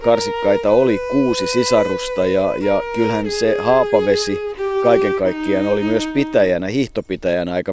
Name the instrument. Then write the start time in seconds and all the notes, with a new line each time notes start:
violin
0.00 A#4
0.65 B4
2.60 A#4
3.24 G#4
4.57 G4
5.23 D#4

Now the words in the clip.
karsikkaita oli kuusi sisarusta ja, ja kyllähän se Haapavesi kaiken kaikkiaan oli myös pitäjänä, hiihtopitäjänä aika